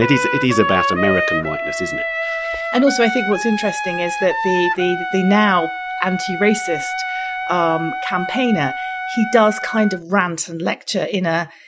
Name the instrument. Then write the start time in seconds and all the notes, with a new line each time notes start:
trumpet
0.00 B4
0.49 C#5
0.95 D#5
1.44 E5
2.85 F#5
3.32 G#5
4.28 A5
4.78 F#5